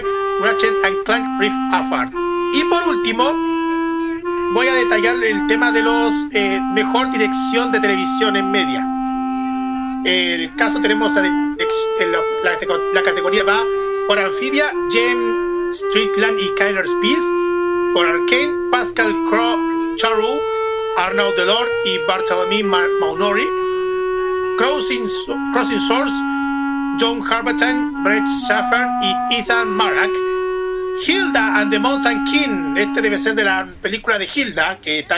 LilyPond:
\new Staff \with { instrumentName = "clarinet" } { \time 4/4 \tempo 4 = 57 g'4 c'4 f'4 e'4 | f'4 d'4 c'2~ | c'2 d'4 a'4 | g'2 f'4 g'4 |
f'2 e'4 a'4 | ais'4 a'8 g'8 fis'2 | cis'2 d'8 cis'8 b4 | fis'4. cis'2~ cis'8 | }